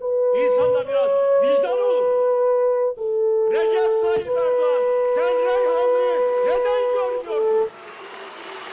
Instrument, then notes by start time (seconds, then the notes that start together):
horn
0.00 B4
0.85 C#5
1.66 B4
2.97 A4
4.25 B4
7.26 A4